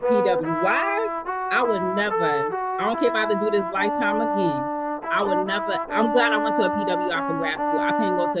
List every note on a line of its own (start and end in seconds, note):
0.01 0.43 B3
0.43 1.25 E4
1.25 1.64 F#4
1.64 2.06 E4
2.10 2.51 A4
2.51 2.92 F#4
2.92 3.76 E4
3.76 5.02 D4
5.03 5.24 E4
5.25 5.46 D4
5.46 5.88 E4
5.88 7.13 D4
7.13 7.54 C#4
7.57 8.38 D4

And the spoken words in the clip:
PWI, I would never, I don't care if I have to do this lifetime again. I would never, I'm glad I went to a PWI for grad school. I couldn't go to